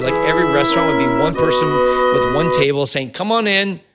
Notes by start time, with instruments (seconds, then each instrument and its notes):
0.00 bassoon E3, clarinet E4, saxophone G#4, oboe E5
0.66 bassoon C#4, saxophone A#4
1.33 bassoon B3, clarinet F#4, saxophone B4, oboe D#5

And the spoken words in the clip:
Like every restaurant would be one person with one table saying, "Come on in.